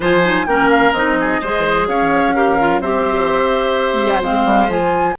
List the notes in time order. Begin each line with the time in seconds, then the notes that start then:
0.00 F3 F4 C5 G#5
0.24 D#4
0.46 A#3 C#4 A#4 G5
0.70 F5
0.92 C4 D#4 D#5
1.20 G#4
1.41 G#3 G#4 C5
1.87 C#4 C#5 F5
2.34 G4 A#4
2.58 F4
2.80 C4 G4 C5 E5
4.21 G#3 C4 F5
4.44 G3
4.68 F3 F4 G#5